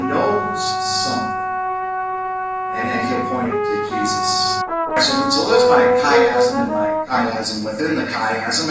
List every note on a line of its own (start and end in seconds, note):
0.00 3.49 F#4
3.49 3.89 G#4
3.90 4.68 F#4
4.68 4.88 E4
4.88 5.07 D#4
5.07 5.47 C#4
5.48 6.08 B3
6.10 6.30 A#3
6.30 6.50 B3
6.50 6.68 C#4
6.68 7.08 D#4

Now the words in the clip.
knows something. And, and he'll point to Jesus. So, so there's my chiasm and my chiasm within the chiasm.